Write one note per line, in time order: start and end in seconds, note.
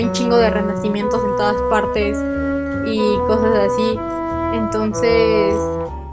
0.00 0.98 F#3
0.99 1.97 B3
1.99 2.96 C#4
2.96 3.94 B3
3.94 4.90 E4
4.90 5.88 E3